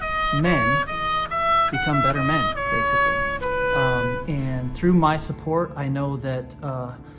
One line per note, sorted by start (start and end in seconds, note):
0.00 0.42 D#5
0.43 0.86 C#5
0.86 1.28 D#5
1.29 1.72 E5
1.72 1.92 F#5
1.92 2.13 E5
2.14 2.55 D#5
2.55 3.40 C#5
3.41 4.25 B4